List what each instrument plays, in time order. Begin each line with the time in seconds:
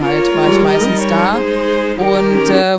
0.00 cello A#3, viola F4, violin A#4 C#5
0.32 cello G#3
0.66 cello G3, viola D#4, violin D#5
0.98 violin C#5
1.30 cello G#3, violin G#4 C5
1.97 cello D#3, violin G4 A#4
2.30 viola C#4